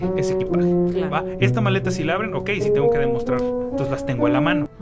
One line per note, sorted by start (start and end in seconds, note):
0.01 0.48 F#3
0.49 0.93 F3
0.93 1.40 F#3
1.40 1.83 B2
1.83 2.53 F#3
2.59 2.80 G#3
2.80 3.26 A#3
3.26 3.71 B3
3.71 4.17 C#4
4.18 4.64 D4